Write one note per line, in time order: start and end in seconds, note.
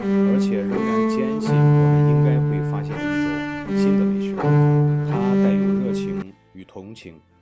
0.00 0.73 G3
0.75 1.46 A3
1.46 2.93 D3
2.95 3.66 D4
3.66 4.39 G3
4.42 5.12 D3
5.12 6.22 G3